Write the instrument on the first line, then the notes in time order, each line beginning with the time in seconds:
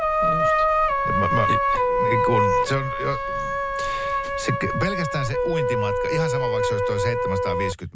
flute
0.00 D#5
0.88 C#5
1.76 B4
2.65 C#5
5.32 B4